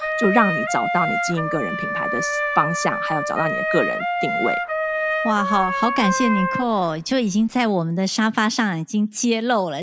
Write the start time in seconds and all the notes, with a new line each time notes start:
0.00 D#5
0.66 F5
1.36 D5
3.35 D#5
3.99 F5
4.68 D#5
5.36 C#5
6.00 C5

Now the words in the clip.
就让你找到你经营个人品牌的方向，还有找到你的个人定位。哇，好好感谢 Nicole，就已经在我们的沙发上已经揭露了。